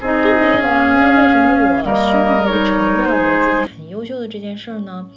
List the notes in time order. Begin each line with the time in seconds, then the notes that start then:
0.00 C4 D#4 G#4 D#5
0.60 C#4 F5
1.83 G3 A#3 A#4 D#5
2.46 D#4 C#5
3.04 G#3 G#4 C5